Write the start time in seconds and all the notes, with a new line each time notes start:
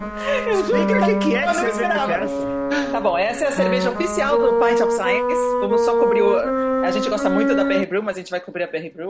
0.00 G#3
0.70 G3
1.44 G#3
2.14 C#3
3.55 F#3
3.94 G#3
4.29 A#3
5.01 B3
5.68 A#3
6.43 C4
7.15 C#4